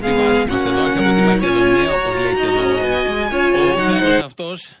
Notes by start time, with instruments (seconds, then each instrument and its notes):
0.00 cello G#3, viola B3, violin G#4 F5
0.48 cello A#3, viola C#4, violin F#4 F#5
0.96 cello F#3, violin A#4
1.18 viola D#4
1.39 cello C#4, viola F4, violin C#5 G#5
1.88 viola F#4, cello F#4, violin A#5
2.12 cello F4
2.36 cello D#4, violin D#5
2.56 cello C#4
2.81 cello B3, violin G#5
3.07 cello G#3
3.30 cello C#4, viola F4, violin C#5
3.54 cello C#3
3.76 cello F#3, viola D#4, violin F#5
4.00 cello G#3, violin C5